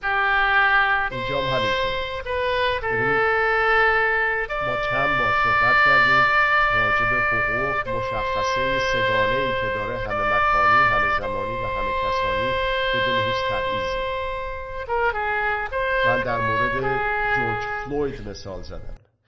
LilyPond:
\new Staff \with { instrumentName = "oboe" } { \time 4/4 \tempo 4 = 107 g'2 c''2 | b'4 a'2. | d''1~ | d''2 c''2~ |
c''2 d''2 | c''1~ | c''2~ c''8 ais'8 gis'4 | c''4 cis''4 gis'2 | }